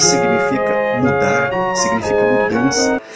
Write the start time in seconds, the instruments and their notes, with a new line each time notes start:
0.00 tuba F3, trombone G#4, horn C#5, trumpet F5
0.26 tuba F#3
0.50 tuba G#3, horn C5, trumpet D#5
0.99 tuba C#3, horn C#5, trumpet F5
1.50 tuba F#3, trombone F#4, trumpet A#5
1.76 trombone F4
2.00 tuba G#3, trombone D#4, horn C5, trumpet G#5
2.52 tuba A#3, trombone C#4, horn A#4, trumpet F#5
2.76 tuba C4, trombone D#4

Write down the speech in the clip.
significa mudar, significa mudança,